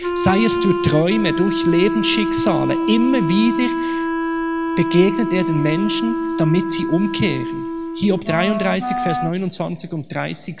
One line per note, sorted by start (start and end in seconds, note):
0.00 1.03 F4
1.06 8.24 E4
8.24 8.76 A3
8.78 9.30 B3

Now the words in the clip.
Sei es durch Träume, durch Lebensschicksale. Immer wieder begegnet er den Menschen, damit sie umkehren. Hiob 33, Vers 29 und 30.